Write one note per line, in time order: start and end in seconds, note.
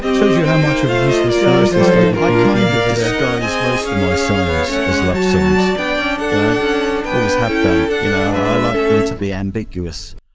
0.00 0.43 C4
0.00 0.66 C4
0.00 0.43 G4
0.00 0.43 D#5
0.43 0.87 D#4
0.43 1.28 C5
0.43 0.86 G5
0.66 0.86 A#3
0.86 1.26 A3
0.86 1.93 F4
0.86 1.07 F5
1.07 1.28 D#5
1.26 1.68 A#3
1.26 1.72 A#4
1.26 1.71 D5
1.70 2.13 F3
1.70 2.15 A4
1.70 2.12 C5
1.93 2.14 D#4
2.12 3.00 A#3
2.12 2.59 D4
2.12 2.56 F4
2.12 2.55 A#4
2.55 3.41 A#4
2.55 2.98 D5
2.55 2.97 F5
2.99 3.21 D#4
2.99 3.84 D#5
2.99 3.41 F#5
3.22 3.41 C#4
3.41 3.83 C4
3.41 4.68 G#4
3.41 3.83 G#5
3.83 4.47 C#4
3.83 5.54 C#5
3.83 4.70 F5
4.47 4.68 B3
4.68 4.88 A3
4.68 5.10 C#4
4.68 5.13 F#5
4.88 5.09 G#3
5.11 5.75 F#3
5.11 5.76 F#4
5.11 5.77 A5
5.54 6.18 D5
5.76 5.98 B3
5.76 7.47 D4
5.76 6.18 G5
5.98 6.19 C#4
6.18 6.60 D4
6.18 7.04 A4
6.18 7.03 F#5
6.60 7.03 C#4
7.04 7.47 B3
7.04 7.47 B4
7.04 7.89 G5
7.47 7.88 C#4
7.47 7.89 E4
7.47 8.30 A4
7.88 8.31 D4
7.88 8.73 D4
7.88 8.32 F#5
8.30 8.74 G#3
8.30 8.71 B4
8.30 9.19 E5
8.71 9.16 A3
8.71 9.15 C#4
8.71 9.14 A4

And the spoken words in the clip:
Shows you how much of a useless Yeah, lyricist kind I of, would I be at the kind end of of the day. disguise most of my songs as love songs. You know, always have done. You know, I, I like them to be ambiguous,